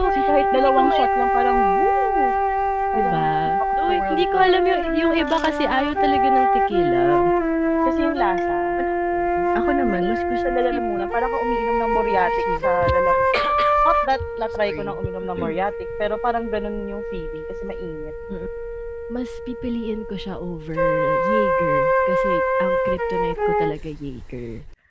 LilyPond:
\new Staff \with { instrumentName = "flute" } { \time 4/4 \tempo 4 = 81 g'1~ | g'2 f'8 e'8 d'4 | g'4 f'4 e'4 f'4~ | f'2. ais'4~ |
ais'4 c''4 d''4 ais'4~ | ais'1~ | ais'1 | c''2. ais'8 gis'8 | }